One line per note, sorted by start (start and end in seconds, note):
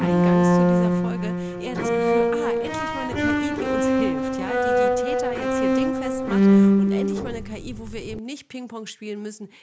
0.00 1.79 F3
1.81 2.67 A#3
2.67 3.11 D#4
3.14 3.59 D4
3.60 4.47 C4
4.47 5.36 B3
5.38 6.27 C4
6.27 7.17 G3